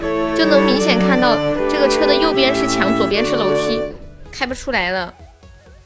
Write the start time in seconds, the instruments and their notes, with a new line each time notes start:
0.00 cello A3, viola E4, violin A4 C#5
0.41 cello G3
0.77 cello F#3, viola D4, violin D5
1.19 cello D3
1.55 cello A3, violin G4 B4
2.34 cello A2, viola C#4, violin E5
3.12 cello D3, viola A3, violin F#4 D5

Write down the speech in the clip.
就能明显看到这个车的右边是墙，左边是楼梯，开不出来了。